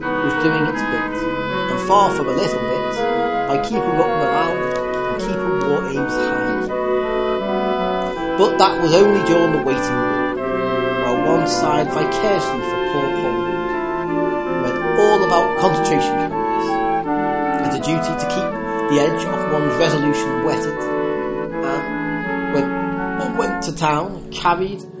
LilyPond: <<
  \new Staff \with { instrumentName = "flute" } { \time 4/4 \tempo 4 = 81 b'2 cis''4 dis''4 | f''4 fis''8 f''8 dis''4 cis''4 | b'4 dis''4 e''4 g''4~ | g''2 e''4 f''4 |
g''4 a''2. | g''8 a''8 g''4 a''8 g''8 fis''4 | e''8 d''8 cis''4 d''4 cis''8 b'8~ | b'2 a'2 | }
  \new Staff \with { instrumentName = "oboe" } { \time 4/4 fis'4 gis'8 b'4 ais'8 b'4~ | b'4 cis''4. b'8 ais'4 | fis'4 b'2. | c''4 d''4 c''4. b'8 |
c''2. d''4~ | d''2 cis''4 a'4 | b'4 a'2.~ | a'4 gis'2 fis'8 f'8 | }
  \new Staff \with { instrumentName = "clarinet" } { \time 4/4 dis'2 fis'2 | gis'4 fis'2. | dis'4 fis'4 b4 e'4~ | e'4 d'4 g'4 f'4 |
g'4 f'2.~ | f'4 e'8 d'8 e'4 d'8 cis'8 | b4 e'4 fis'4 e'4 | fis'4 e'8 d'8 cis'2 | }
  \new Staff \with { instrumentName = "bassoon" } { \time 4/4 b8 ais8 gis4 fis4 b4 | ais8 gis8 ais4 b4 fis4 | b,4 b8 a8 g8 fis8 e4 | a4 b4 c'4 d'4 |
e'4 f'4. e'8 d'8 c'8 | ais2 a4 d'4 | gis4 a4 fis8 gis8 a4 | d4 e4 fis2 | }
>>